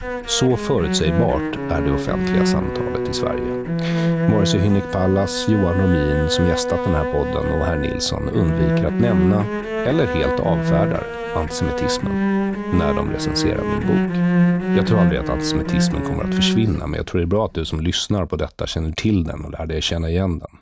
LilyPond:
\new Staff \with { instrumentName = "cello" } { \time 4/4 \tempo 4 = 115 b8 ais8 gis8 fis8 e8 dis8 cis4 | fis4 b,2 e4~ | e4 b2.~ | b1 |
e4 fis4 gis8 a8 b4 | e4 ais4 b4 g4 | gis4 dis4 gis8 fis8 f4 | fis8 f8 dis4 f8 cis8 fis4 | }